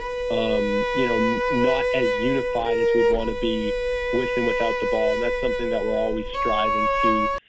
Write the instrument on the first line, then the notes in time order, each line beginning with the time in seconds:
viola
0.00 B4
2.65 A#4
3.18 B4
6.33 C#5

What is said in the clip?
um, you know, n- not as unified as we'd want to be with and without the ball, and that's something that we're always striving to